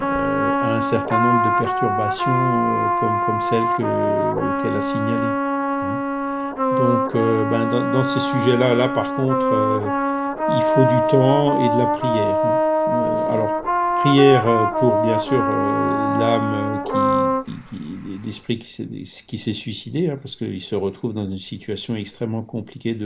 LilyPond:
\new Staff \with { instrumentName = "trombone" } { \time 4/4 \tempo 4 = 110 cis'2 f'4 fis'4 | f'2. dis'4 | cis'1 | c'4 cis'2.~ |
cis'4 c'4 cis'4 dis'4~ | dis'4 d'4 dis'2~ | dis'4 f'4 fis'8 f'8 dis'4 | cis'2. c'4 | }